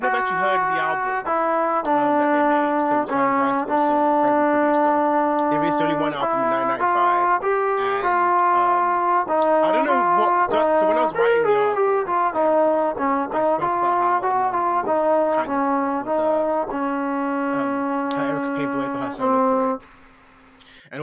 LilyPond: \new Staff \with { instrumentName = "trombone" } { \time 4/4 \tempo 4 = 97 fis'2 e'4 d'4~ | d'4 cis'4 d'2~ | d'2 e'4 f'4 | g'4 f'2 dis'4 |
f'4 dis'4 ais'8 gis'8 g'8 f'8 | dis'4 cis'8 dis'8 f'4 fis'8 f'8 | dis'4 cis'4 dis'4 cis'4~ | cis'2. c'4 | }